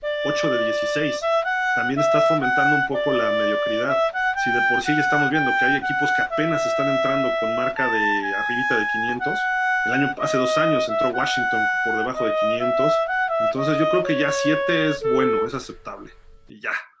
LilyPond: \new Staff \with { instrumentName = "clarinet" } { \time 4/4 \tempo 4 = 124 d''2~ d''8 e''8 fis''4 | e''4 fis''4 d''2 | e''8 fis''8 g''4 fis''4 g''4 | fis''4 e''2. |
a''4 gis''2 fis''4~ | fis''4 dis''4. e''8 fis''4~ | fis''4 dis''4 e''4 fis''8 e''8 | dis''4 cis''2 a'4 | }